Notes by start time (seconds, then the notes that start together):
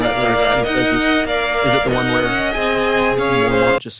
0.00 A#3 A#4 D5 F5
0.63 D#4 D#5 F#5
1.24 A#3 D5 F5
1.87 D#5 F#5
1.94 D#4
2.23 C#4
2.52 C4 G#4 G#5
3.17 C#4 C#5 F5
3.50 C5